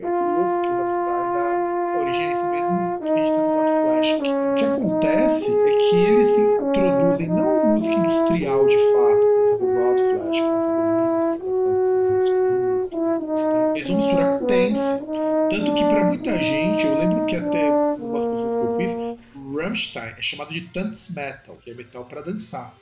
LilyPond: \new Staff \with { instrumentName = "horn" } { \time 4/4 \tempo 4 = 100 f'1~ | f'4 dis'2 cis'4 | dis'4 gis'2 cis'4 | dis'4 e'4 gis'2 |
fis'4 e'2 fis'4~ | fis'4. e'8 dis'4 cis'4 | b8 cis'8 dis'4 d'4 dis'4~ | dis'4 d'4 ais2 | }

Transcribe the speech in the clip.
É curioso que o Rammstein dá origem a isso mesmo que a gente tem do God Flash aqui. O que acontece é que eles introduzem não música industrial de fato, como fazer o God Flash, como fazer o Ministry, vai fazer o Screw, é distante. Eles vão misturar com dance. Tanto que pra muita gente, eu lembro que até umas pesquisas que eu fiz, Rammstein é chamado de Tanz Metal, que é metal pra dançar.